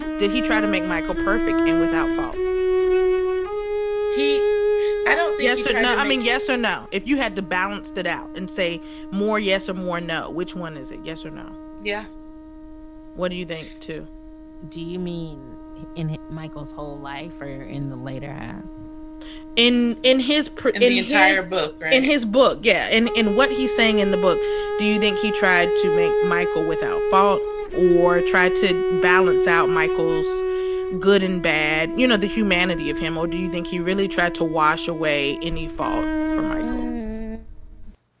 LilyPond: \new Staff \with { instrumentName = "viola" } { \time 4/4 \tempo 4 = 52 dis'4 e'4 fis'4 gis'4~ | gis'2 dis'2~ | dis'1~ | dis'1~ |
dis'1 | gis'1 | fis'2. e'4~ | e'2. dis'4 | }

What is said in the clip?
Did he try to make Michael perfect and without fault? He I don't think he Yes or tried no? to I mean, yes or no. If you had to balance it out and say more yes or more no, which one is it? Yes or no? Yeah. What do you think too? Do you mean in Michael's whole life or in the later half? In in his pr- In the entire his- book, In his book, yeah. In in what he's saying in the book, do you think he tried to make Michael without fault or tried to balance out Michael's good and bad, you know, the humanity of him, or do you think he really tried to wash away any fault for Michael? Mm,